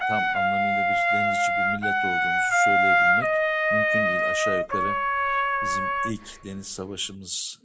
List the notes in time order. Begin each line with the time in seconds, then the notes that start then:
0.00 F#5
0.35 F5
1.81 F#5
2.51 F5
3.21 D#5
4.69 C#5